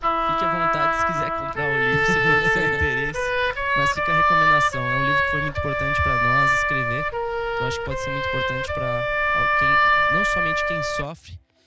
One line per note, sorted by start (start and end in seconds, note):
0.02 1.55 E4
1.55 3.13 A4
3.14 3.53 B4
3.55 3.95 C#5
3.95 4.72 D5
4.72 5.50 C#5
5.54 7.12 D5
7.12 7.89 A#4
7.89 8.67 C5
8.67 11.04 D5